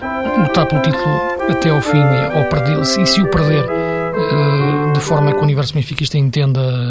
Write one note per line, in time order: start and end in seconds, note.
0.00 0.24 C4
0.00 0.24 E4
0.00 1.83 C5
0.00 0.92 G5
0.24 0.47 D4
0.24 0.47 F4
0.47 0.70 E4
0.47 0.71 G4
0.72 0.95 C4
0.72 0.91 E4
0.91 1.37 F4
0.91 1.40 F4
0.91 1.37 A5
1.38 1.83 E4
1.38 1.84 G4
1.38 1.85 G5
1.83 2.06 D4
1.83 2.30 A4
1.83 2.85 D5
1.83 2.29 F5
2.08 2.29 C4
2.29 2.74 B3
2.29 3.67 G4
2.29 2.52 G5
2.52 2.75 F5
2.74 3.19 C4
2.80 3.19 C5
2.80 3.23 E5
3.22 3.45 G3
3.22 4.58 B4
3.22 3.67 D5
3.46 3.68 F3
3.67 4.12 E3
3.67 4.13 G#4
3.67 4.13 E5
4.12 4.58 A3
4.12 4.59 E4
4.12 5.04 C5
4.58 5.05 D3
4.58 5.05 F#4
4.58 5.04 A4
5.04 5.50 G3
5.04 5.52 D4
5.04 5.53 G4
5.04 5.50 B4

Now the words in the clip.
lutar pelo título até ao fim, ao perder, e se o perder, eh, de forma que o universo benfiquista entenda